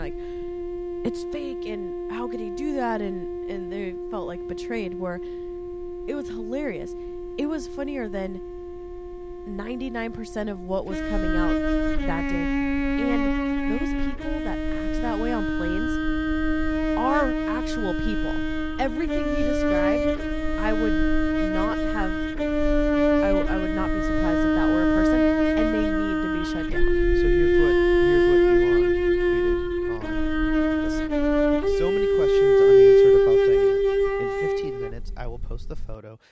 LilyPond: \new Staff \with { instrumentName = "viola" } { \time 4/4 \tempo 4 = 55 f'1~ | f'1~ | f'2 dis'4 cis'4~ | cis'4 dis'2.~ |
dis'4. d'4 dis'4.~ | dis'8 d'4 dis'2~ dis'8~ | dis'8 f'2. dis'8~ | dis'8 d'8 g'2. | }